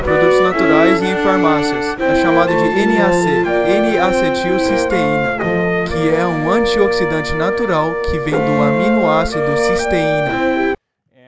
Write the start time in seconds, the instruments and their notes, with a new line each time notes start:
0.00 double bass B3, viola F#4, horn B4, trumpet D5
0.50 double bass C#4, viola E4, horn A4, trumpet E5
1.00 double bass D4, viola D4, trumpet F#5
1.98 double bass C4, viola E4, horn C5, trumpet G5
2.23 double bass A#3
2.46 double bass A3, viola F4, trumpet A5
2.72 double bass G3, horn A#4
2.96 double bass F3, horn C5
3.20 horn A4
3.43 double bass A#3, horn D5, trumpet G5
3.93 double bass C4, horn C5
4.44 viola E4
4.67 double bass A#3
4.90 double bass A3, viola F4, trumpet F5
5.39 double bass F3, horn A4, trumpet D#5
5.88 double bass A#3, horn A#4, trumpet D5
8.31 double bass A3, horn C5, trumpet F5
9.30 double bass A#3, horn A#4, trumpet D5
9.78 horn D5, trumpet G5
10.28 double bass C4, viola E4, horn C5
10.55 horn G4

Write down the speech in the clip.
produtos naturais e em farmácias. É chamado de NAC, N-acetilcisteína, que é um antioxidante natural que vem do aminoácido cisteína.